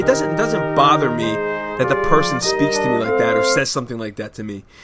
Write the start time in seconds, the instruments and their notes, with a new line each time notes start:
0.00 tuba D#3, trombone D#4, horn G4, trumpet A#4
1.18 tuba G#3, horn G#4, trumpet C5
1.80 tuba G3, trombone F4, trumpet D5
2.10 tuba F3
2.41 tuba G3, trombone D#4, horn A#4, trumpet D#5
2.72 trombone D4
3.02 tuba A3, trombone C4, horn C5, trumpet F5